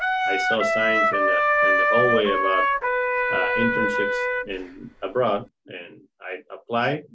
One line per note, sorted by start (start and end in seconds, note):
0.00 0.56 F#5
0.59 1.12 E5
1.12 2.23 D5
2.24 2.80 C#5
2.82 4.48 B4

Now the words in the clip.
I saw signs in the, in the hallway about uh, internships in abroad, and I applied.